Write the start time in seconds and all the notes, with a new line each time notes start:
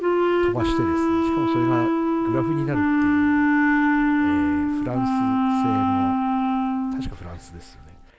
0.00 F4
0.55 E4
2.70 D4
4.90 C4